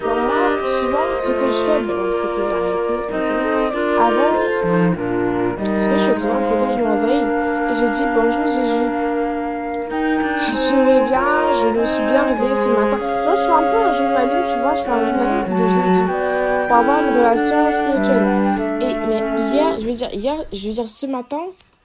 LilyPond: <<
  \new Staff \with { instrumentName = "flute" } { \time 4/4 \tempo 4 = 97 dis''2. d''4~ | d''4 dis''4 d''4 c''4 | ais'4 dis''4 f''2~ | f''1 |
g''4 gis''4 ais''4 gis''4~ | gis''4 f''2. | fis''4 a''4 g''2 | fis''4 e''8 fis''16 g''16 e''2 | }
  \new Staff \with { instrumentName = "horn" } { \time 4/4 ais'4 c''2 ais'4~ | ais'4. a'8 ais'4 a'4 | f'4 ais'4 c''4 ais'4~ | ais'1~ |
ais'4 c''4 cis''4 dis''4 | c''4 cis''2.~ | cis''2 d''4 a'4~ | a'4 b'4 a'4. g'8 | }
  \new Staff \with { instrumentName = "clarinet" } { \time 4/4 g'2 f'2~ | f'4 dis'4 f'4. dis'8 | d'4 dis'2 d'4~ | d'1 |
dis'2 f'4 dis'4 | gis'1 | cis'4 fis'2 e'4 | d'2. cis'4 | }
  \new Staff \with { instrumentName = "cello" } { \time 4/4 dis'8 d'8 c'8 ais8 a4 ais4~ | ais4 c'4 d'8 dis'8 f'8 f8 | ais,4 g4 gis4 ais4~ | ais1 |
dis'8 d'8 c'4 ais4 c'4 | gis4 cis'2. | a8 gis8 fis4 b4 cis'4 | d'4 g4 a2 | }
>>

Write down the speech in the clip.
Bon, moi, souvent, ce que je fais, ben bon, c'est que j'ai arrêté un peu. Avant, ce que je fais souvent, c'est que je m'enveille et je dis bonjour Jésus. Je vais bien, je me suis bien réveillée ce matin. Genre, je fais un peu un journaling, tu vois, je fais un journaling de Jésus pour avoir une relation spirituelle. Et, mais hier, je vais dire, hier, je vais dire ce matin,